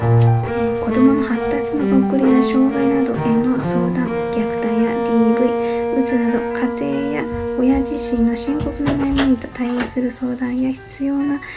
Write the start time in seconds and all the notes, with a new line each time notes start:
0.00 A#2
0.46 A#3
0.89 A3
1.33 A#3
1.78 G3
2.26 A3
2.70 A#3
3.16 D#3
3.62 F3
4.06 A#3